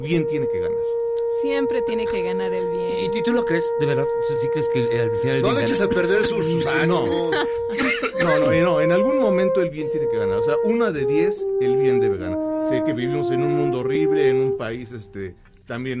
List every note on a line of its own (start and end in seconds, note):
0.00 8.11 A#4
8.11 9.73 C5
9.77 10.95 A#4
10.95 11.36 G#4
11.37 12.17 G4
12.17 12.98 D#4
12.98 13.79 F4
13.79 14.61 G4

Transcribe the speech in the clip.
bien tiene que ganar. Siempre tiene que ganar el bien. ¿Y, y tú lo crees, de verdad? ¿Sí crees que eh, al final el No bien le gana? eches a perder sus, sus ánimos. No, no, eh, no, en algún momento el bien tiene que ganar. O sea, una de diez, el bien debe ganar. Sé que vivimos en un mundo horrible, en un país este también